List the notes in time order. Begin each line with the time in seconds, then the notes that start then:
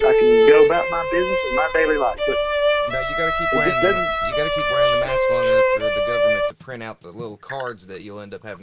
0.00 A4
0.71 C5
2.18 D5
2.90 E5
4.31 D5
5.07 C5
5.80 D5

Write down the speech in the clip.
I can go about my business and my daily life. But No, you got to keep wearing the you got to keep wearing the mask long enough for the government to print out the little cards that you'll end up having